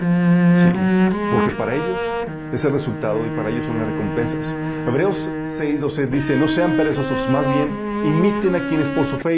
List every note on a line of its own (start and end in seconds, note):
0.00 0.74 F3
0.74 1.11 F#3
1.11 1.49 G#3
1.52 2.27 A#3
2.27 6.12 D#3
6.16 6.93 D#4
6.94 7.67 C4
7.67 8.43 G#3
8.43 9.20 C#4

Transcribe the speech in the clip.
Sí, porque para ellos es el resultado y para ellos son las recompensas. Hebreos 6, 12 dice, no sean perezosos, más bien imiten a quienes por su fe